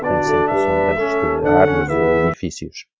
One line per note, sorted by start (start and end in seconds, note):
0.00 0.23 B3
0.00 0.96 D4
0.00 0.51 F#4
0.00 0.47 D5
0.26 0.49 A3
0.47 0.95 G3
0.47 0.97 B4
0.47 1.39 E5
0.95 1.41 A3
0.95 1.42 C#4
0.95 1.87 A4
1.42 1.88 D3
1.42 1.65 D4
1.42 1.88 F#5
1.65 1.86 C#4
1.86 2.34 E3
1.86 2.32 B3
1.86 2.33 G#4
1.86 2.34 E5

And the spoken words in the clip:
tenho sempre sombras de árvores ou edifícios.